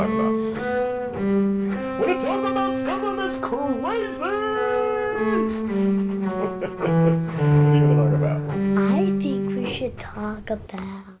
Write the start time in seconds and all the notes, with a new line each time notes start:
0.00 A3
0.58 B3
1.16 G3
1.74 C4
4.55 B3
5.17 A3
5.68 G3
6.24 F#3
6.84 E3
7.37 D3
8.52 G3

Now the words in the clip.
talk about? Want to talk about something that's crazy? what do you want to talk about? I think we should talk about.